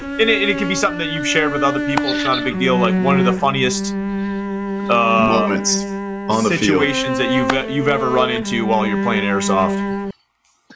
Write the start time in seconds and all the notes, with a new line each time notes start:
0.00 C#4
0.84 D4
2.52 F#3
3.37 G3
6.75 C4
7.59 A3
8.42 G3